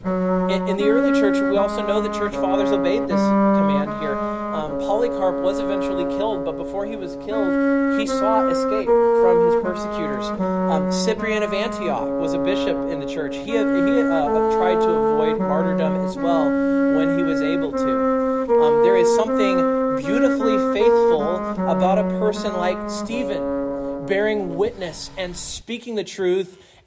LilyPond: \new Staff \with { instrumentName = "bassoon" } { \time 4/4 \tempo 4 = 78 fis4 cis'4 gis4 cis4 | g4 gis4 cis2~ | cis4. cis'4 c'4 ais8~ | ais8 gis4 fis4 gis4 cis8~ |
cis4. cis'4 a4. | fis4 cis'2 c'4 | ais4 c'4 cis'8 c'8 ais8 gis8 | fis4 gis4 cis2 | }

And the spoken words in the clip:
In the early church, we also know that church fathers obeyed this command here. Um, Polycarp was eventually killed, but before he was killed, he sought escape from his persecutors. Um, Cyprian of Antioch was a bishop in the church. He, he uh, uh, tried to avoid martyrdom as well when he was able to. Um, there is something beautifully faithful about a person like Stephen, bearing witness and speaking the truth